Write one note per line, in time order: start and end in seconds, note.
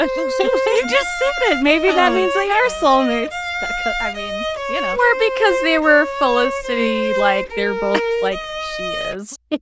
0.00 0.81 C5
0.81 1.64 F5
1.64 2.04 D#5
2.04 2.46 C#5
2.52 3.30 D#5
3.30 4.14 F5
4.14 4.56 D#5
4.56 4.97 C#5
4.98 5.81 C5
5.82 6.62 C#5
6.62 7.46 C5
7.49 8.31 A#4
8.31 9.14 D#5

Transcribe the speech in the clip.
you just said it. Maybe that Oh, means they are soulmates. I mean, you know. Or because they were Felicity, like they're both like she is,